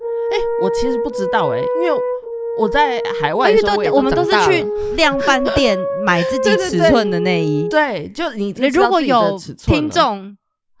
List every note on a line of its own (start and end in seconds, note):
0.00 1.10 A#4
1.10 2.21 B4
2.22 3.33 A#4
3.33 5.00 G#4
5.00 6.11 C#5
6.11 6.66 C5
6.68 7.79 G#4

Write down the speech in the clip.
哎，我其实不知道哎，因为我在海外，因为都我们都是去 量贩店买自己尺寸的内衣。对，就你如果有听众。